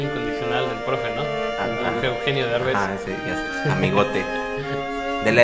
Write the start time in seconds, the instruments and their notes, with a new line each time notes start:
0.00 cello D4, viola A4, violin D5 F5
0.39 cello C4
0.75 cello A#3, viola A#4
1.17 cello A3
1.52 cello A#3
3.06 cello D#4, violin D#5 G5
3.47 cello C#4
3.85 cello C4, viola G#4, violin G#5
4.61 cello C#4, violin C#5 F5